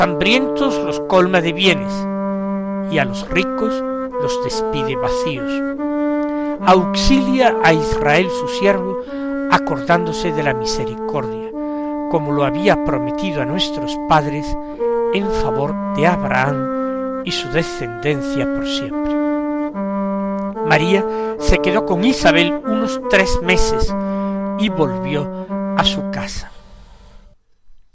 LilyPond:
\new Staff \with { instrumentName = "bassoon" } { \time 4/4 \tempo 4 = 73 d2 g2 | c'4 b8 a8 b8 cis'8 d'4 | g4 a4 b4 cis'4 | a2 d'2~ |
d'2 ais8 a8 g4 | c'4 f'4 cis'4 d'4 | g4 a4 d4 d'8 c'8 | b8 a8 g4 fis4 g4 | }